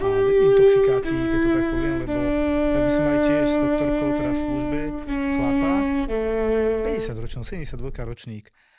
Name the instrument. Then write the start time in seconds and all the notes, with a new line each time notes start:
viola
0.00 G4
1.04 E4
2.06 D4
5.06 C#4
6.07 A3